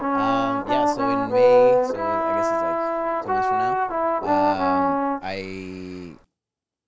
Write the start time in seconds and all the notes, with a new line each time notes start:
0.00 C#4
0.67 D4
0.96 C#4
1.28 B3
1.94 E4
3.27 F#4
3.89 E4
4.25 D4
4.56 C#4